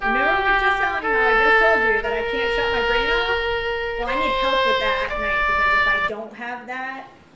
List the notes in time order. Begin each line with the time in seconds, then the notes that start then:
0.00 G4
1.02 A4
2.03 A#4
4.06 C5
5.08 D5